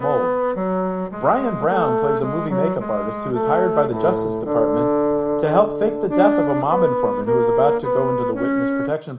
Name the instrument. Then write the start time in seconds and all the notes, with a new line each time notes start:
bassoon
0.00 B3
0.55 F#3
1.11 G#3
1.69 A3
2.22 G#3
2.49 F#3
2.79 G#3
3.33 A3
3.90 A2
4.44 D3
6.09 D4
6.68 B3
7.25 A#3
7.83 B3
8.34 C#4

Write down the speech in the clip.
mold. Bryan Brown plays a movie makeup artist who is hired by the Justice Department to help fake the death of a mob informant who is about to go into the Witness Protection